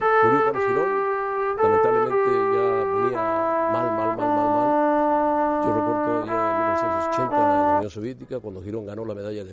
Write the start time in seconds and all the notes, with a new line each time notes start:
0.00 A4
0.54 G4
1.57 A4
2.09 G4
3.14 E4
4.18 D4
6.27 E4
7.30 D4